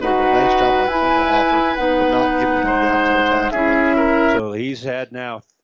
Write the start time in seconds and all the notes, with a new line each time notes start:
0.00 D#4 F#4 B4 F#5
0.86 E4 G#5
1.75 B3 D#4 F#5
2.62 G#3 C5
3.50 C#4 E4 G#4 E5
3.96 A#4